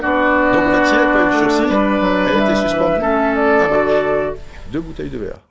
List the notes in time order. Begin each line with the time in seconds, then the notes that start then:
0.00 B3 D4 F#4 D5
1.32 A3
1.69 G3 B4
2.00 F#3
2.31 G3 E5
2.69 E3
2.99 A3 C#4 A4
3.35 D5
3.66 D3 F#4